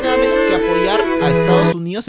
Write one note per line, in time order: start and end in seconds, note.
0.00 0.33 C4
0.00 1.45 E4
0.00 0.90 A4
0.00 0.58 C5
0.33 0.62 D4
0.62 1.20 E4
0.62 0.90 B4
0.90 1.02 G#4
0.90 1.05 A4
1.02 1.17 F#4
1.02 1.72 B4
1.17 1.72 E3
1.17 1.72 G#4
1.48 1.72 D4